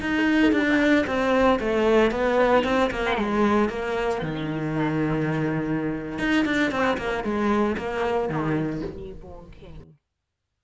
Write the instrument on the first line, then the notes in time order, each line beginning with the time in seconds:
cello
0.00 D#4
0.52 D4
1.06 C4
1.59 A3
2.11 B3
2.63 C4
2.90 A#3
3.16 G#3
3.69 A#3
4.22 D#3
6.18 D#4
6.44 D4
6.71 C4
6.97 A#3
7.23 G#3
7.77 A#3
8.29 D#3